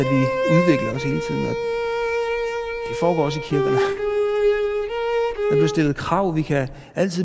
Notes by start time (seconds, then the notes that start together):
0.00 C5
0.94 A#4
3.49 G4
3.97 G#4
4.88 A#4
5.35 G#4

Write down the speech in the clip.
at vi udvikler os hele tiden, og det foregår også i kirkerne. Der bliver stillet krav, vi kan altid